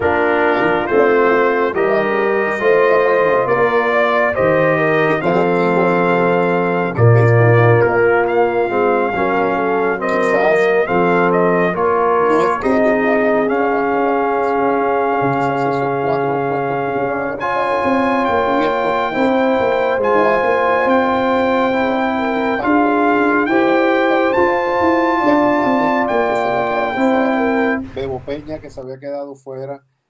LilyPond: <<
  \new Staff \with { instrumentName = "trumpet" } { \time 4/4 \tempo 4 = 69 ais'4 c''4 dis''2 | d''4 dis''4 f''2 | d''4 ais'8 f''2 dis''8~ | dis''8 f''8 dis''8 cis''4 dis''4 f''8~ |
f''1 | gis''4 g''2 gis''4 | g''2 f''4 g''4 | a''2 g''2 | }
  \new Staff \with { instrumentName = "horn" } { \time 4/4 f'2 ais'4 c''4 | ais'8 d''8 c''8 ais'8 a'2 | f'2~ f'8 ais'8 a'8 ais'8~ | ais'8 a'4 ais'4 gis'4.~ |
gis'1 | cis''2 c''2~ | c''4. ais'8 gis'4 c''4~ | c''4 d''2 c''8 ais'8 | }
  \new Staff \with { instrumentName = "trombone" } { \time 4/4 d'4 c'4 g'4 f'4~ | f'4 g'4 c'2 | ais2 c'8 cis'4 c'8 | ais8 c'4 f'4 dis'4 cis'8~ |
cis'1 | f'2 e'4 f'4~ | f'4 e'4 f'4 g'4 | f'2. e'4 | }
  \new Staff \with { instrumentName = "tuba" } { \time 4/4 ais4 a4 g4 a4 | ais4 dis4 f2 | ais,4 ais4 gis8 fis4.~ | fis8 f4 ais4 c'4 cis'8~ |
cis'4. cis2 cis'8~ | cis'8 c'8 ais4 c'8 ais8 gis8 ais8 | c'2 d'4 e'4 | f'8 e'8 d'8 c'8 ais4 c'4 | }
>>